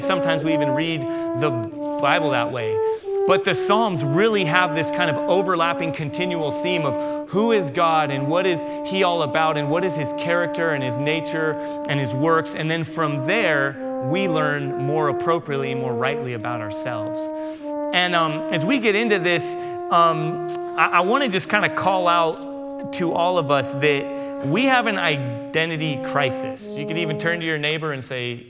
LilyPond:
\new Staff \with { instrumentName = "horn" } { \time 4/4 \tempo 4 = 70 cis'8 d'8 e'4 d'4 a'8 g'8 | fis'8 e'8 d'4. cis'8 d'4~ | d'8 cis'8 d'2.~ | d'2. dis'4 |
c'4 f'4 ais4 dis'4~ | dis'8 d'8 dis'4 f'2~ | f'4 dis'4 cis'2~ | cis'2 c'4 gis4 | }